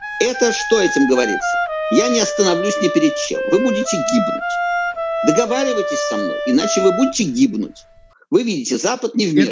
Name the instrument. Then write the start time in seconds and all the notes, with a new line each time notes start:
clarinet
0.00 G#5
0.32 G5
0.56 G#5
1.13 G5
1.41 F5
1.67 D#5
2.19 D5
3.32 C5
3.85 E5
4.39 F5
4.94 E5
5.47 D5
6.59 E5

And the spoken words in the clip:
Это что этим говорится? Я не остановлюсь ни перед чем. Вы будете гибнуть. Договаривайтесь со мной, иначе вы будете гибнуть. Вы видите, Запад не вмешивается.